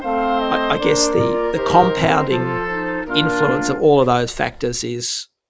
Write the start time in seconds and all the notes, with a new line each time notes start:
0.00 A3 C4 C5 F5
0.39 D#5
0.77 A#3 D4 D5
1.15 F4 A#4
1.53 D#3 G4 C5
1.94 C4
2.28 F3 F4 A4
2.69 D#4
3.04 A#2 D4 F4 A#4